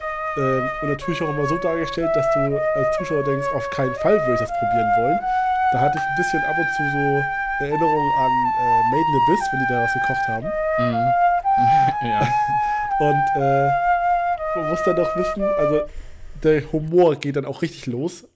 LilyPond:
\new Staff \with { instrumentName = "flute" } { \time 4/4 \tempo 4 = 121 dis''2 cis''2 | e''4 dis''4 cis''2 | dis''4 f''4. fis''4. | g''2.~ g''8 a''8 |
ais''4 a''4 ais''4 g''4~ | g''4 dis''4 f''4 g''4 | gis''2 g''4 f''4~ | f''4 dis''2 d''4 | }